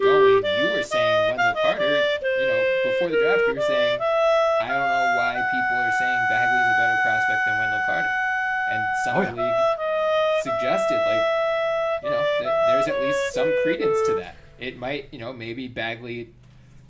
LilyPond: \new Staff \with { instrumentName = "clarinet" } { \time 4/4 \tempo 4 = 135 g'4 d''4 dis''4 f''8 dis''8 | d''4 c''2 ais'4 | d''4 e''4. f''4. | fis''1~ |
fis''1~ | fis''4 e''4 dis''4. e''8~ | e''2. d''4 | e''4 cis''4 b'4 a'4 | }